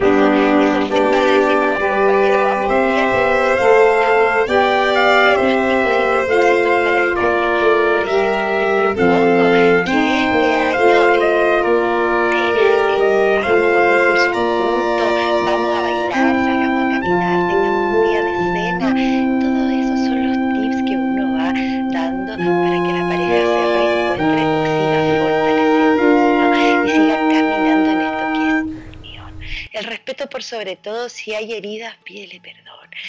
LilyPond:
<<
  \new Staff \with { instrumentName = "trumpet" } { \time 4/4 \tempo 4 = 67 g'4 d''2 e''4 | f''4 g''8 f''8 e''4 f''4 | d''4 e''4 f''4 g''4 | f''8 dis''8 d''4. dis''8 f''4 |
ais''2 g''4 a''4~ | a''4 g''2.~ | g''4 gis''2 g''4~ | g''4 f''4 g''2 | }
  \new Staff \with { instrumentName = "violin" } { \time 4/4 d'4 g'4 b'4 c''4~ | c''4 d''4 c''2 | ais'2 a'4 c''4~ | c''4 ais'2 c''4 |
d''2 c''2~ | c''1~ | c''2 d''4 ais'4~ | ais'1 | }
  \new Staff \with { instrumentName = "saxophone" } { \time 4/4 b4 d'4 g'2 | a'4 g'2 f'4~ | f'4 g'4 c'4 dis'4 | f'2 g'4 f'4~ |
f'2 e'4 f'4~ | f'4 e'2.~ | e'4 f'2 dis'4~ | dis'4 f'4 dis'2 | }
  \new Staff \with { instrumentName = "tuba" } { \time 4/4 g4 b4 g4 c'8 b8 | a4 b4 c'8 ais8 a4 | ais8 a8 g4 f4 c'8 ais8 | a4 ais4 a8 g8 a4 |
ais2 c'4 f8 g8 | a8 f8 c'2.~ | c'4 f4 ais4 dis4 | dis'4 d'4 dis'2 | }
>>